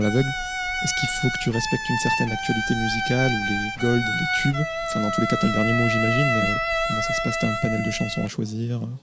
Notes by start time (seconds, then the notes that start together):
0.00 F#5
1.52 A5
2.26 G5
3.79 F#5
4.53 E5